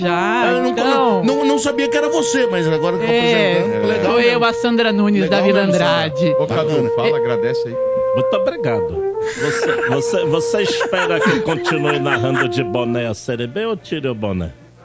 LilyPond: \new Staff \with { instrumentName = "horn" } { \time 4/4 \tempo 4 = 146 f'2 ais'4 a'4 | ais'1~ | ais'1~ | ais'8. c''4 d''4 c''4 ais'16~ |
ais'2~ ais'8. c''4~ c''16~ | c''8. ais'4 g'8 a'8 ais'4~ ais'16~ | ais'2~ ais'8. a'4~ a'16 | f'1 | }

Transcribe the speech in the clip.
já. Eu não, então, não, não sabia que era você, mas agora que eu tô é, apresentando, ficou legal. sou eu, a Sandra Nunes Legal da Vila mesmo, Sandra. Andrade. Ô, Cadu, fala, agradece aí. Muito obrigado. Você, você, você espera que eu continue narrando de boné a Série B ou tire o boné?